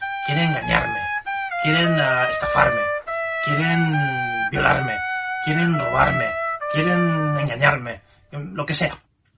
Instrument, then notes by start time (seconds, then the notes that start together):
trumpet
0.00 G5
0.61 G#5
1.25 G5
1.50 F5
1.83 D#5
2.41 D5
3.06 E5
3.60 F#5
3.92 G5
4.53 F#5
5.72 E5
6.60 D5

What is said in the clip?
quieren engañarme, quieren ah, estafarme, quieren violarme, quieren robarme, quieren engañarme, lo que sea.